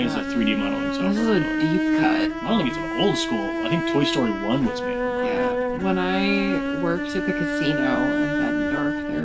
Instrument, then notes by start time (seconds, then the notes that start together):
cello
0.00 C#4
1.15 D#4
2.30 E4
4.65 B3
5.80 C#4
6.95 D4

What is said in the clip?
is a 3D modeling software. this is a deep cut I don't think it's Um, an old school. I think Toy Story One was made on Maya. Yeah. When I worked at the casino in Bettendorf, there